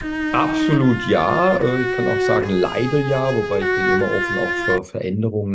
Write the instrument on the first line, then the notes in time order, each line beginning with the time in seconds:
cello
0.01 D#4
0.80 F4
1.61 F#4
2.43 G#4
3.61 F#4
4.00 F4